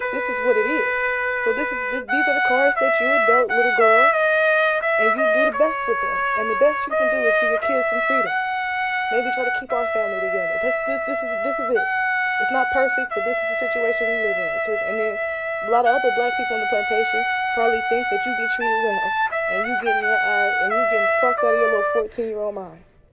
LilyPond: \new Staff \with { instrumentName = "trumpet" } { \time 4/4 \tempo 4 = 87 b'2. fis''4 | e''4 fis''8 e''8 dis''4 e''8 dis''8 | cis''2 dis''4 e''4 | fis''2 e''2~ |
e''4 fis''2 e''4~ | e''2. fis''4~ | fis''2. a''4 | e''8 fis''16 g''16 fis''4 e''4 d''4 | }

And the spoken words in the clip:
This is what it is. So this is th- these are the cards that you were dealt, little girl, and you do the best with them. And the best you can do is give your kids some freedom. Maybe try to keep our family together. This this this is this is it. It's not perfect, but this is the situation we live in. Cause and then a lot of other black people on the plantation probably think that you get treated well and you getting your ass and you getting fucked out of your little 14 year old mind.